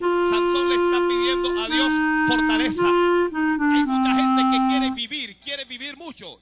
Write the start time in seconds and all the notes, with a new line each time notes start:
0.01 F4
1.67 D#4
2.74 F4
3.30 D#4
3.57 D4
3.85 C4